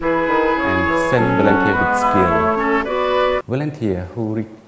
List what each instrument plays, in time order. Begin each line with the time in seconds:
0.00 bassoon E3, clarinet E4, oboe G#4, flute B4
0.27 bassoon D#3
0.55 bassoon C#3, flute C#5
0.86 bassoon E3
1.16 bassoon F#3, clarinet C#4, flute A4
1.43 oboe F#4
1.72 bassoon G#3, clarinet B3, flute B4
2.00 oboe E4
2.26 clarinet A3, bassoon A3, flute C#5
2.56 clarinet C#4, oboe A4
2.84 bassoon B3, clarinet F#4, oboe B4, flute D5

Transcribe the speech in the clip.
and send volunteer with skill. Volunteer who